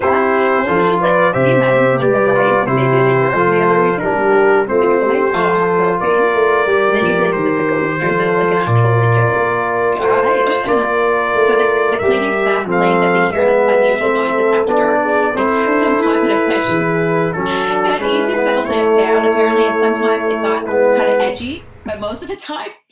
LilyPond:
<<
  \new Staff \with { instrumentName = "trumpet" } { \time 4/4 \tempo 4 = 90 c''4. d''8 e''4 d''4 | c''2 ais'4 c''4~ | c''4 d''2 c''4~ | c''4 d''2 c''4 |
d''2 e''4 f''4 | e''2 d''4 c''4 | b'2 a'4 b'4 | cis''2. b'4 | }
  \new Staff \with { instrumentName = "horn" } { \time 4/4 g'4 a'8 b'8 c''4 b'4 | g'4 a'4 g'4 f'8 g'8 | a'4 ais'2. | a'4 ais'2 c''4 |
ais'2. a'4 | b'4 a'4. gis'8 a'4~ | a'4 gis'4 fis'4 e'4~ | e'1 | }
  \new Staff \with { instrumentName = "trombone" } { \time 4/4 e'4 f'4 g'4. f'8 | e'4 f'4 d'4 c'4 | f'2 g'2 | f'1~ |
f'2 g'4 c'4 | b4 c'4 d'4 e'4~ | e'2 cis'8 d'8 cis'8 b8 | a2. b4 | }
  \new Staff \with { instrumentName = "tuba" } { \time 4/4 c'4 f4 c4 g4 | c4 f4 g4 a4 | f4 ais8 a8 g8 f8 dis4 | f4 ais,4 ais4 a4 |
ais4 a4 g4 f4 | gis4 a4 b4 c'8 d'8 | e'4 e4 fis4 gis4 | a2. gis4 | }
>>